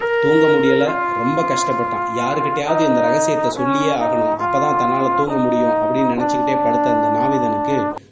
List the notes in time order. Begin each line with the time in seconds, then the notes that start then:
0.00 A#4
0.86 F4
2.66 D#4
3.55 C#4
3.99 D#4
4.39 F4
5.29 D#4
6.19 D4